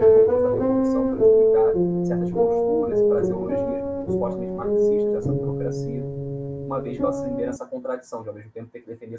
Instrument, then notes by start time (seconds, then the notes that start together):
tuba
0.00 A3
0.27 B3
0.59 C4
1.18 A3
1.73 F3
2.35 A#3
2.90 G#3
3.21 F#3
3.48 C#4
4.07 F#3
4.63 G#3
5.25 C#3
6.98 C#4